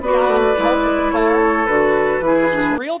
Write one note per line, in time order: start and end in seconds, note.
0.00 0.27 B3
0.00 0.56 F#4
0.00 1.13 B4
0.00 1.11 D5
0.27 0.55 A3
0.56 1.12 G#3
0.56 1.67 E4
1.11 1.67 A3
1.11 2.24 A4
1.11 1.66 C#5
1.66 2.20 D3
1.66 2.23 F#4
1.66 2.77 B4
2.20 2.75 E3
2.20 2.51 E4
2.20 2.78 G#4
2.52 2.78 D4